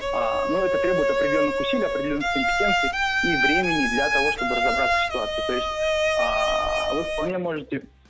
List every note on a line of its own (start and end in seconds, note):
0.00 2.20 C#5
2.20 2.92 F5
2.92 3.63 G5
3.63 4.36 G#5
4.38 5.10 F5
5.10 7.29 D#5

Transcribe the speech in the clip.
а, ну, это требует определенных усилий, определенных компетенций и времени для того, чтобы разобраться в ситуации. То есть а, вы вполне можете